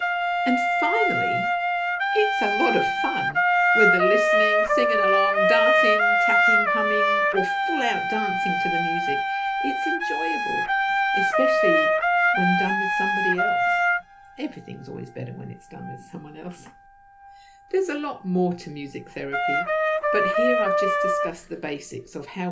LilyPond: \new Staff \with { instrumentName = "trumpet" } { \time 4/4 \tempo 4 = 90 f''2. g''4~ | g''4 f''4 dis''4 d''4 | dis''4 f''4 d''4 g''4~ | g''2. gis''4 |
g''4 dis''4 f''8 g''8 gis''4 | f''4 g''2.~ | g''1~ | g''4 f''8 dis''8 d''8 dis''8 d''4 | }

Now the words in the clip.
And finally, it's a lot of fun, whether listening, singing along, dancing, tapping, humming, or full out dancing to the music. It's enjoyable, especially when done with somebody else. Everything's always better when it's done with someone else. There's a lot more to music therapy, but here I've just discussed the basics of how